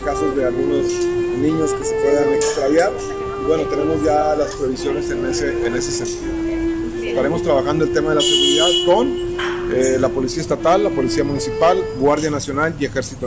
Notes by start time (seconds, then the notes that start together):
0.00 G4
0.38 F4
1.48 G4
1.81 A4
2.54 G4
4.77 F4
6.21 E4
6.93 F4
10.59 E4
11.33 A4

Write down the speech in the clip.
casos de algunos niños que se puedan extraviar. Y bueno, tenemos ya las previsiones en ese, en ese sentido. Estaremos trabajando el tema de la seguridad con eh, la Policía Estatal, la Policía Municipal, Guardia Nacional y Ejército